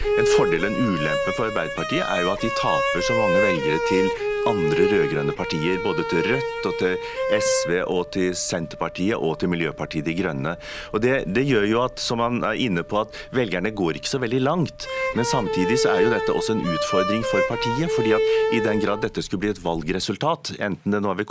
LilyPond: \new Staff \with { instrumentName = "violin" } { \time 4/4 \tempo 4 = 101 gis'4 cis''2 dis''4 | cis''4 c''4 ais'4 gis'4~ | gis'4 ais'2. | c''4 d''2.~ |
d''1~ | d''1~ | d''4 c''8 ais'8 a'2 | d''4 c''8 ais'8 a'2 | }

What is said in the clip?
en fordel og en ulempe for Arbeiderpartiet, Arbeiderpartiet, er jo at de taper så mange velgere til andre rød-grønne partier. Både til Rødt og til SV og til Senterpartiet og til Miljøpartiet De Grønne. Og det, det, gjør jo at, som man er inne på, at velgerne går ikke så veldig langt. Men samtidig så er jo dette også en utfordring for partiet. fordi at i den grad dette skulle bli et valgresultat, enten det nå er ved